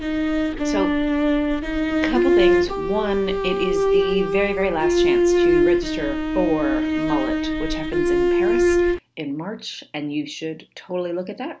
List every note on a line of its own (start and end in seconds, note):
0.00 0.53 D#4
0.58 1.62 D4
1.62 2.13 D#4
2.13 2.66 F4
2.69 4.79 G4
4.79 5.82 F4
5.82 7.91 D#4
7.91 8.97 F4